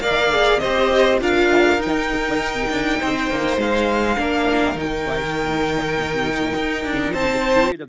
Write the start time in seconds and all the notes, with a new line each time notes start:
0.00 A#3 A#4 D5 F5
0.31 G#4
0.58 C4 G4 C5 D#5
1.20 D4 F4 A#4 F5
1.78 D#4 G5
2.69 D4
2.99 C4 C5
3.30 A#3
3.57 G#3 F5
4.17 A#3 D4 A#4
4.74 D#3 D#4 G5
6.55 D#4
6.85 D4
7.13 C4 C5 A5